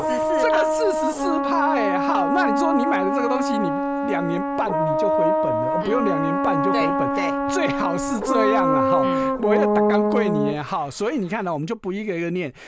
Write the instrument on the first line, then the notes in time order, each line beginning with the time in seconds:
trombone
0.00 D#4
1.15 C#4
4.69 D#4
5.86 C#4
8.25 C4
9.39 G#3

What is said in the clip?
四十四，这个四十四趴，哎，好，那你说你买的这个东西，你两年半你就回本了，不用两年半你就回本，对，最好是这样了，哈。我要打刚贵你，好，所以你看呢，我们就不一个一个念。